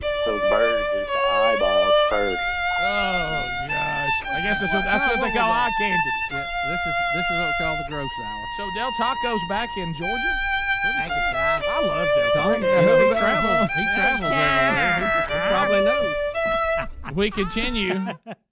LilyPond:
\new Staff \with { instrumentName = "violin" } { \time 4/4 \tempo 4 = 114 d''2 cis''4 d''4 | f''2. a''4 | g''2 a''2 | f''2. ais''4~ |
ais''2. g''4~ | g''4 f''8 e''8 d''2 | c''4 e''4 g''4 e''4 | f''8 e''8 d''2 e''4 | }